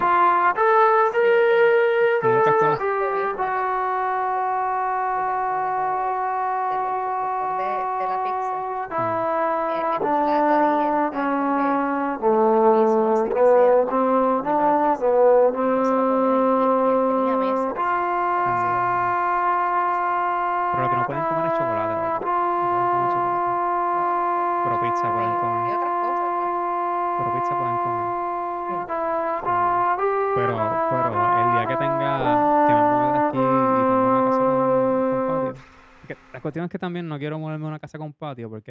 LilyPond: \new Staff \with { instrumentName = "trombone" } { \time 4/4 \tempo 4 = 54 f'8 a'8 ais'4 a'8 g'8 fis'4~ | fis'1 | e'4 d'4 cis'4 a4 | b8 c'8 d'8 b8 c'2 |
f'2. e'4 | f'1~ | f'2 e'8 f'8 g'8 e'8 | f'8 e'8 d'4 c'2 | }